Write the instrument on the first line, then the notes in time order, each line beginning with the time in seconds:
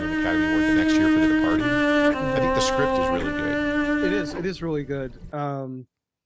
cello
0.00 D#4
1.60 D4
2.13 C4
3.22 D4